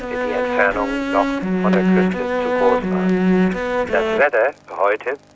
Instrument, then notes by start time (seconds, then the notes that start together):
cello
0.00 B3
0.74 C#4
1.42 F#3
2.12 B3
2.82 F#3
3.52 B3
3.88 A3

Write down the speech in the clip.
die Entfernungen noch von der Küste zu groß waren. Das Wetter heute